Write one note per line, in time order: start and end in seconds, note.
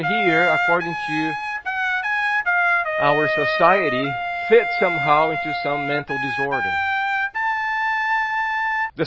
0.02 0.79 F5
0.79 1.60 G#5
1.64 2.03 F#5
2.03 2.43 G#5
2.45 2.84 F5
2.84 4.03 D#5
4.03 6.05 F5
6.07 6.48 G#5
6.50 7.31 G5
7.34 8.90 A5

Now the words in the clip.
here, according to our society, fits somehow into some mental disorder. The